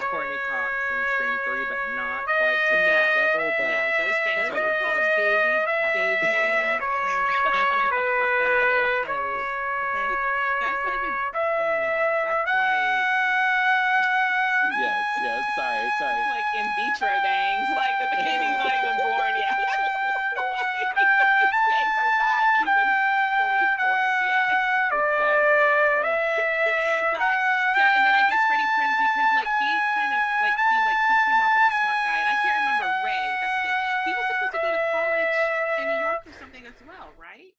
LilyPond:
\new Staff \with { instrumentName = "trumpet" } { \time 4/4 \tempo 4 = 53 cis''2 dis''4 e''4 | dis''4 e''4 cis''4 b'4 | cis''2 e''4 fis''4~ | fis''4 gis''2 g''4~ |
g''2 fis''8 g''8 a''4 | g''4 fis''4 d''4 e''4 | fis''8 g''8 a''4 gis''4 a''4 | gis''4 fis''4. e''4. | }